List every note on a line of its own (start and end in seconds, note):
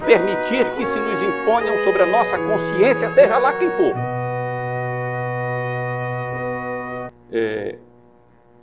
0.00 0.80 B3
0.00 0.76 D#4
0.00 1.59 F#4
0.00 0.81 B4
0.79 1.59 A#3
0.79 1.58 C#4
0.79 1.57 C#5
1.57 1.94 G#3
1.57 3.17 G#4
1.57 3.17 B4
1.57 2.35 D#5
1.94 2.34 F#3
2.35 3.14 E3
2.35 3.93 C#5
3.17 3.94 F#3
3.17 7.09 F#4
3.17 3.96 A#4
3.94 6.31 B2
3.94 7.09 B4
3.94 7.09 D#5
6.31 7.09 B3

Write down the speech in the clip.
permitir que se nos imponham sobre a nossa consciência, seja lá quem for. é,